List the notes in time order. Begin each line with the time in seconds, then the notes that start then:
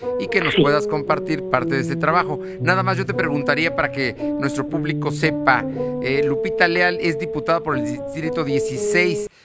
0.02 B3
0.28 A#3
0.52 G#3
1.06 F#3
1.57 E3
2.08 F#3
2.59 B2
3.13 B3
3.64 C#4
4.19 D4
4.68 D3
5.22 D4
5.59 C4
5.76 B3
6.12 A3
7.71 D4
7.95 C#4
8.23 B3
8.47 A3
8.74 G#3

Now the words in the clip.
y que nos puedas compartir parte de ese trabajo. Nada más yo te preguntaría para que nuestro público sepa, eh, Lupita Leal es diputada por el distrito 16.